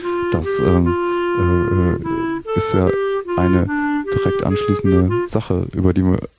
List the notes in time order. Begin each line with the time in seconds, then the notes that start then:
0.00 F4
0.42 G4
0.82 F4
2.00 E4
2.44 A4
2.83 G4
3.24 F4
3.64 D4
4.04 G4
4.46 G#4
4.82 G4
5.07 F4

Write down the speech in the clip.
das ähm, äh, äh, ist ja eine direkt anschließende Sache, über die man